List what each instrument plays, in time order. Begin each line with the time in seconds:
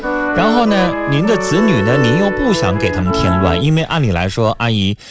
0.00 bassoon B3, clarinet D4, oboe F#4, flute D5
0.32 bassoon A3
0.63 bassoon G#3, clarinet E4, oboe B4
0.90 oboe G#4
1.21 bassoon F#3, clarinet F#4, oboe A4
1.53 bassoon E3, flute C#5
1.84 bassoon D3, flute B4
2.41 bassoon E3, clarinet E4
2.73 oboe G#4
2.87 clarinet D4
3.02 bassoon A2, clarinet C#4, oboe E4, flute A4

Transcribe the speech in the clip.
然后呢，您的子女呢，您又不想给他们添乱，因为按理来说，阿姨